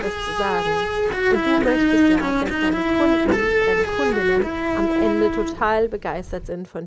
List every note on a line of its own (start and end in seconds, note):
0.00 1.10 G#4
1.12 1.34 F#4
1.34 1.62 E4
1.64 2.19 D#4
2.20 2.47 C#4
2.49 2.72 D#4
2.72 3.27 E4
3.32 3.85 A4
3.85 4.12 G#4
4.12 4.40 F#4
4.42 5.52 E4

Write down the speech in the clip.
das zu sagen. Und du möchtest ja, dass deine Kunden, deine Kundinnen am Ende total begeistert sind von